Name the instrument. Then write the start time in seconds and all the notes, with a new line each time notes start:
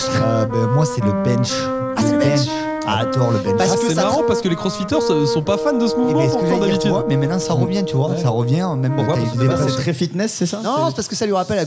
bassoon
0.00 C4
0.49 B3
0.99 G3
1.48 C4
1.99 D4
2.45 D#4
2.98 C4
3.43 A#3
3.95 C4
4.16 A#3
4.45 G#3
4.90 A#3
5.44 D#3
8.86 D#4
9.35 C4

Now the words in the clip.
Euh, ben, moi, c'est le bench. Ah, c'est le bench. J'adore le bench. Parce Ah, que c'est ça- marrant parce que les crossfitters sont pas fans de ce Eh mouvement ben, ce que pourtant j'allais dire, tu d'habitude. vois, mais maintenant ça revient, tu vois, ça revient. Même Pourquoi c'est très fitness, c'est ça Non, c'est parce que ça lui rappelle la